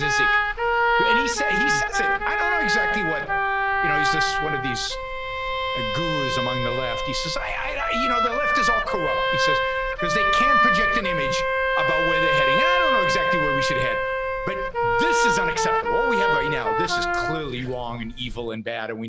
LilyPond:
\new Staff \with { instrumentName = "oboe" } { \time 4/4 \tempo 4 = 110 gis'4 ais'4. gis'4 g'8 | gis'2 g'2~ | g'4 c''2.~ | c''2~ c''16 e''4 d''8.~ |
d''16 c''2 d''4.~ d''16~ | d''16 c''2.~ c''8.~ | c''2. ais'4~ | ais'8 a'8 ais'4. a'8 f'4 | }